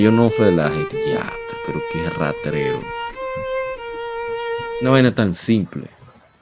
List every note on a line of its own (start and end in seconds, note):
0.00 0.28 A#4
0.28 0.59 A4
0.62 0.91 G4
0.91 1.23 A4
1.25 2.49 A#4
2.49 2.80 A4
2.81 3.12 A#4
3.14 3.77 C5
3.77 4.99 A#4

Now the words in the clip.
Yo no relaje. Ya, pero qué ratrero. Una vaina tan simple.